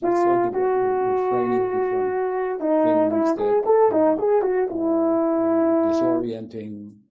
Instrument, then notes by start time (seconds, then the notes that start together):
horn
0.02 F4
0.53 F#4
2.60 D#4
3.10 E4
3.37 G#4
3.65 A4
3.91 D#4
4.18 G#4
4.42 F#4
4.70 E4